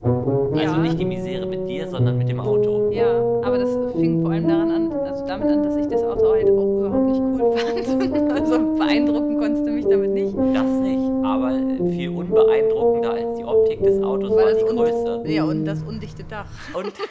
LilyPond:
\new Staff \with { instrumentName = "tuba" } { \time 4/4 \tempo 4 = 122 b,8 cis8 dis8 e8 fis2 | b,4 gis4 ais4 b4 | e4 e'4 cis'4 d'4 | ais8 a8 g4 c'4 ais4 |
c'8 d'8 dis'4 d'2 | g4 c'2. | f4 a4 ais4. a8 | g4 a4 ais4 dis4 | }